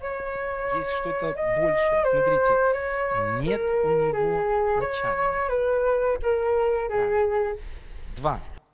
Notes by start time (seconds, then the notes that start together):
0.00 C#5
1.35 D#5
2.04 C5
2.73 C#5
3.45 A#4
4.13 G#4
4.80 C#5
5.48 B4
6.22 A#4
6.88 G#4